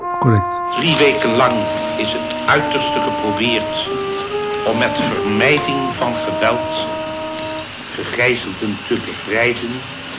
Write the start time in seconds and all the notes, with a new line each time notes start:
0.00 F4
0.85 D#4
2.58 D4
3.42 D#4
3.85 G4
4.29 G#4
4.71 D4
5.13 G4
5.54 F4
5.96 D#4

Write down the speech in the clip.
Correct. Drie weken lang is het uiterste geprobeerd om met vermijding van geweld gegijzelden te bevrijden.